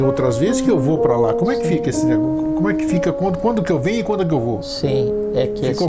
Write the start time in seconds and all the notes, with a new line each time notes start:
0.00 C#4
0.46 C4
0.96 A#3
1.93 D#4
2.89 C#4
4.85 G#3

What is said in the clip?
outras vezes, que eu vou para lá. Como é que Sim. fica esse negócio? Como é que fica quando, quando que eu venho e quando que eu vou? Sim, é que Ficou